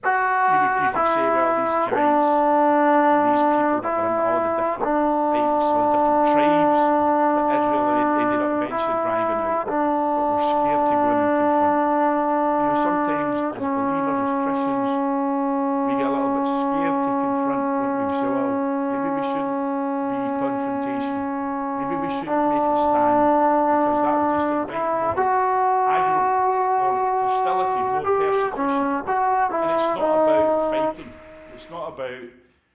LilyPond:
\new Staff \with { instrumentName = "trombone" } { \time 4/4 \tempo 4 = 62 fis'4 e'4 d'2 | e'4 d'2.~ | d'4 e'4 d'2~ | d'2 cis'2~ |
cis'1~ | cis'2. d'4~ | d'4. e'8 fis'2~ | fis'4 g'8 cis'8 fis'8 e'8 dis'4 | }